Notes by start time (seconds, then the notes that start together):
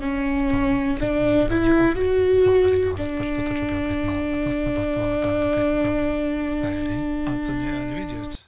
0.00 C#4
1.00 D4
1.49 E4
1.95 F#4
2.97 D4